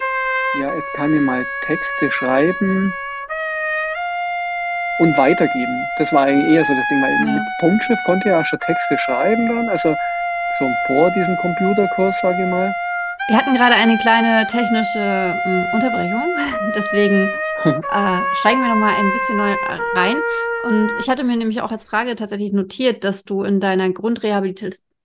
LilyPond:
\new Staff \with { instrumentName = "trumpet" } { \time 4/4 \tempo 4 = 91 c''4 cis''2.~ | cis''4 dis''4 f''2~ | f''4. fis''8 gis''4 fis''4~ | fis''4 f''2.~ |
f''1 | g''2 f''2~ | f''4 dis''2 cis''4 | c''2 ais'2 | }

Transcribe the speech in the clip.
ja, jetzt kann ich mal Texte schreiben und weitergeben. Das war eher so das Ding, weil Ja. mit Punktschrift konnte ich ja schon Texte schreiben dann, also schon vor diesem Computerkurs, sage ich mal. Wir hatten gerade eine kleine technische ähm, Unterbrechung, deswegen äh, steigen wir noch mal ein bisschen neu äh, rein. Und ich hatte mir nämlich auch als Frage tatsächlich notiert, dass du in deiner Grundrehabilitation,